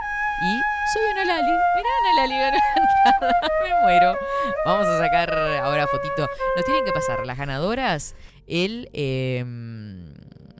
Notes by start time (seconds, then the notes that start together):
0.00 G#5
1.36 F5
1.82 A#5
2.29 G#5
2.74 G5
3.20 F5
3.44 D#5
3.68 F5
4.12 C#5
4.55 D#5
5.00 F5
5.26 D#5
5.46 C#5
6.38 C5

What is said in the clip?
y soy Ana Lali. Mirá, Ana Lali ganó la entrada. Me muero. Vamos a sacar ahora fotito. Nos tienen que pasar las ganadoras, el, eh,